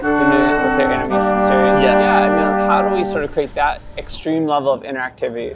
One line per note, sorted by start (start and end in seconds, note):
0.00 1.08 D3
0.00 0.54 D4
0.00 1.08 F#4
0.00 1.10 A4
0.55 1.06 C4
1.06 3.23 G3
1.06 3.21 A#3
1.06 3.22 D4
1.06 3.24 G4